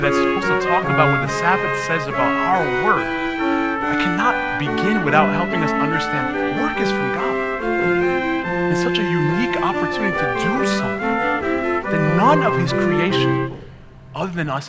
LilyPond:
<<
  \new Staff \with { instrumentName = "trumpet" } { \time 4/4 \tempo 4 = 142 cis''4. dis''8 f''4 dis''4~ | dis''4 e''4 fis''4 g''4~ | g''4 fis''4 g''4 fis''4 | e''2 fis''4 g''4~ |
g''4 e''4 f''4 g''4 | a''1 | g''4 d''8 e''8 f''4 e''4 | d''4 c''4 d''4 c''4 | }
  \new Staff \with { instrumentName = "trumpet" } { \time 4/4 gis'4 ais'8 c''8 cis''4 c''4~ | c''4 cis''4 b'2 | a'2 b'4 fis'4 | b'4 a'2 g'8 a'8 |
b'4 c''2.~ | c''2. d''4~ | d''8 c''8 b'4 a'4 g'8 a'8 | b'4 c''4 b'8 a'8 g'4 | }
  \new Staff \with { instrumentName = "viola" } { \time 4/4 f'4 fis'4 gis'2~ | gis'2 fis'4 e'4~ | e'4 d'2.~ | d'4 cis'4 d'2 |
g'2 f'4. e'8 | f'1 | g'2 c'8 d'8 e'8 f'8 | g'2 f'4 e'4 | }
  \new Staff \with { instrumentName = "double bass" } { \time 4/4 cis'4 fis4 cis4 gis4~ | gis4 cis'4 dis'4 e'4 | cis'4 d'4 b4 a4 | g4 a4 d'8 c'8 b8 a8 |
g4 c'4 a8 f8 c'4 | f2 f'8 e'8 d'8 c'8 | b8 a8 g4 a8 b8 c'4 | g8 f8 e8 c8 g4 c4 | }
>>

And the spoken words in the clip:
that's supposed to talk about what the Sabbath says about our work, I cannot begin without helping us understand work is from God. And it's such a unique opportunity to do something that none of His creation, other than us,